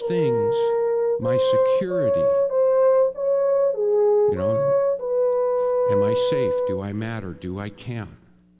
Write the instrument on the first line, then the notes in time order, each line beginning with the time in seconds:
horn
0.00 A#4
1.22 C5
1.87 C#5
2.49 C5
3.14 C#5
3.74 G#4
4.35 C#5
4.99 B4